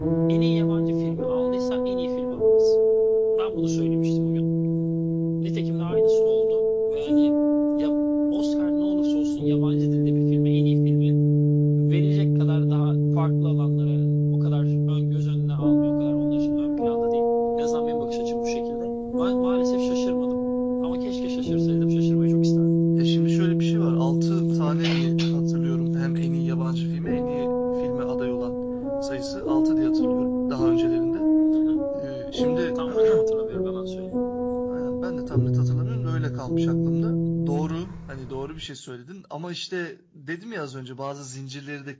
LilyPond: \new Staff \with { instrumentName = "tuba" } { \time 4/4 \tempo 4 = 51 e4 b4 a4 e4~ | e4 a4 d'2 | d1~ | d4~ d16 d'4 ais4.~ ais16~ |
ais16 b2 e4.~ e16~ | e2. b4~ | b8 cis'8 dis'8 b8 e'8 dis'8 cis'8 b8 | a8 fis8 b4 b,4 e4 | }